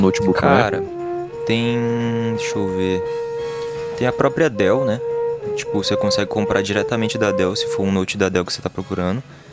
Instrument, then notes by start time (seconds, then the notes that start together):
horn
0.00 A#4
0.42 G#4
0.66 G4
0.86 F4
1.29 A#4
4.53 C5
4.96 A#4
5.39 G#4
5.64 A#4
5.83 C5
6.26 A#4
6.70 A4
6.92 A#4
7.12 C5
7.53 A#4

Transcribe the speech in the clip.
notebook Cara, tem. Deixa eu ver. Tem a própria Dell, né? Tipo, você consegue comprar diretamente da Dell se for um note da Dell que você tá procurando.